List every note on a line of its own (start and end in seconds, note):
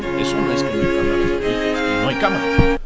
0.00 0.73 C#3
0.00 0.71 C#4
0.00 0.70 F4
0.00 1.38 C#5
0.71 1.42 C#4
0.71 1.40 F4
0.71 2.08 G#4
1.40 2.10 C4
1.40 2.09 D#4
1.40 1.74 D#5
1.74 2.08 F5
2.08 2.77 A#3
2.08 2.77 C#4
2.08 2.77 A#4
2.08 2.77 G5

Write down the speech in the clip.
Eso no es que no hay cámaras ahorita, es que no hay cámaras.